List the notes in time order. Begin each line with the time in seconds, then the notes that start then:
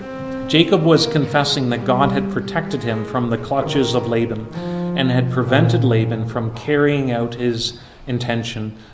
0.00 C4
0.91 A#3
1.38 G#3
1.79 G3
2.69 G#3
3.64 D#3
4.54 F3
5.45 A#2